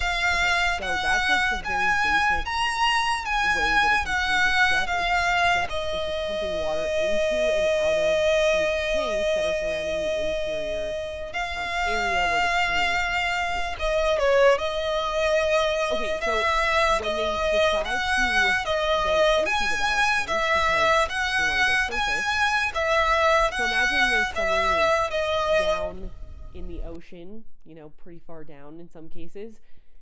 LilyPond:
\new Staff \with { instrumentName = "violin" } { \time 4/4 \tempo 4 = 74 f''4 fis''4 gis''4 ais''4 | gis''4 fis''4 f''4 dis''4~ | dis''1~ | dis''2 f''2~ |
f''4 dis''8 cis''8 dis''2 | e''4 dis''4 fis''4 dis''4 | gis''4 e''4 fis''4 gis''4 | e''4 fis''4 e''4 dis''4 | }